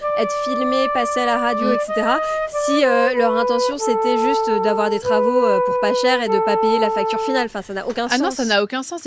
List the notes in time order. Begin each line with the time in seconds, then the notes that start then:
0.00 D5
1.87 D#5
2.51 D5
2.82 C5
3.11 B4
3.77 A4
5.02 B4
6.23 A4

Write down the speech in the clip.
être filmé, passer à la radio, Mm. etc. Si euh, leur intention c'était juste d'avoir des travaux euh, pour pas cher et de pas payer la facture finale. Enfin, ça n'a aucun Ah sens. non, ça n'a aucun sens.